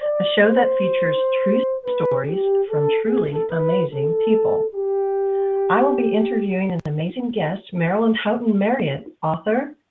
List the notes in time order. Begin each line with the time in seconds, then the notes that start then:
0.00 D5
0.41 C5
1.83 B4
2.27 G4
2.67 A4
3.05 G#4
3.31 A4
3.49 B4
3.92 A4
4.73 G4